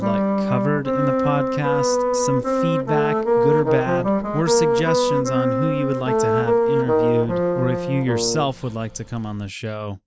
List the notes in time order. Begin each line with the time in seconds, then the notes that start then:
0.00 G3
0.84 C4
1.61 B3
2.43 C4
2.86 A3
3.24 A#3
3.64 D#3
3.85 F3
4.03 G3
4.22 G#3
4.45 A#3
4.83 B3
5.23 C4
6.05 A3
6.44 A#3
6.86 D#3
7.27 F3
8.05 A#2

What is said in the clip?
like covered in the podcast, some feedback, good or bad, or suggestions on who you would like to have interviewed, or if you yourself would like to come on the show